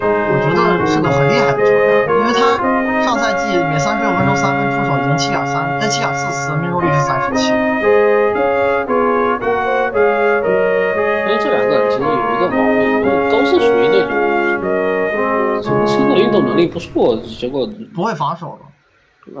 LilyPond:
<<
  \new Staff \with { instrumentName = "trumpet" } { \time 4/4 \tempo 4 = 115 c''2 f''4 dis''4 | cis''4 dis''4 f''2~ | f''1~ | f''4 dis''8 cis''8 dis''2 |
f''4 cis''4 fis''4 f''4 | dis''2. cis''4 | dis''4 f''4 fis''4 f''4 | dis''2 cis''2 | }
  \new Staff \with { instrumentName = "horn" } { \time 4/4 gis'2 cis''4 c''4 | ais'4 gis'2.~ | gis'1~ | gis'2. c''4 |
cis''4 gis'4 ais'8 c''8 cis''4~ | cis''2 c''4 ais'4 | gis'2 ais'4 f'4 | ais'4 gis'8 fis'8 f'2 | }
  \new Staff \with { instrumentName = "trombone" } { \time 4/4 dis'4 f'8 fis'8 gis'2 | f'8 fis'8 f'8 dis'8 cis'2~ | cis'1~ | cis'4 f'4 dis'4 gis'4~ |
gis'4 f'4 fis'4 gis'4 | ais'4 gis'2 f'4 | dis'4 cis'2.~ | cis'4 c'4 gis2 | }
  \new Staff \with { instrumentName = "tuba" } { \time 4/4 gis8 fis8 f8 dis8 cis4 gis4 | ais4 c'4 cis'2 | cis1~ | cis4 cis'4 c'4 gis4 |
cis'4 b4 ais4 gis4 | fis4 gis2 ais4 | c'4 cis'4 ais4 gis4 | fis4 gis4 cis2 | }
>>